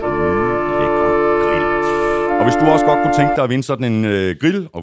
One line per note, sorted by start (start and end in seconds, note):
0.00 2.26 D3
0.00 3.36 F4
0.00 3.36 A4
0.00 2.27 D5
2.26 3.36 D4
2.26 3.36 F5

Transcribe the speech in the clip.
nye, lækre grill. Og hvis du også godt kunne tænke dig at vinde sådan en øh, grill, og